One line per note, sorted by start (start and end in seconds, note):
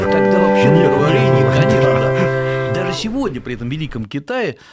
0.00 0.99 G3
0.00 1.03 D4
0.00 3.00 G4
0.00 1.01 B4
0.99 2.99 C3
0.99 3.03 E4
0.99 3.01 C5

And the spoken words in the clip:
Их тогда вообще Нет, на мировой арене, конечно, да. да. Даже сегодня при этом Великом Китае,